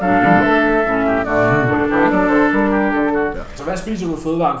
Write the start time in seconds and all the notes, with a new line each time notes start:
0.00 F#3 D4 A4 F5
0.22 G3
0.41 A3 E5
0.85 A2 C#4
1.06 G4
1.24 D3 A3 F#4 D5
1.68 D4 A4
1.89 E3 G4
2.10 F#3 A4 D5
2.28 D3 C5
2.51 G3 A#4
2.70 G4
2.91 D3 A4
3.14 F#4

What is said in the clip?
kyllinglov, eller mm. whatever, ikke? Ja. Så hvad spiser du fødevaren